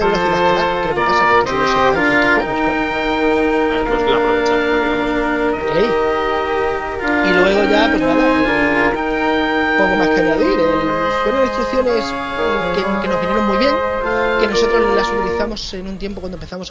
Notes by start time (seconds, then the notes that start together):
0.00 F3 F4 A4 C5
0.94 A#3 A#4 D5
1.44 C4 G4 C5 D#5
1.93 D4 F4 A#4 F5
2.39 D#4 G5
2.90 D#3
3.84 A#3 D4 F5
5.52 D#5
5.59 D#3 G4
6.99 D4 F4 F5
7.49 C#4 D#4 G5
7.99 C4 C5 G#5
8.44 D4 F4 A#4
8.93 D#4 G5
9.95 D#3
10.38 G#3 C5 D#5
10.89 G#4
11.86 C#3 C#5 F5
12.36 D#3
12.60 F3
12.81 G3
13.04 G#3 C5 D#5
14.02 A3 F4 F5
14.51 A#3 A#4 D5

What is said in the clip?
de velocidad que da. Que lo que pasa que esto solo se da en ciertos juegos, claro. Vale, los juegos que lo aprovechaban, ¿no? Digamos. Ey. Y luego ya, pues nada, el poco más que añadir. El, fueron instrucciones que, que nos vinieron muy bien, que nosotros las utilizamos en un tiempo cuando empezamos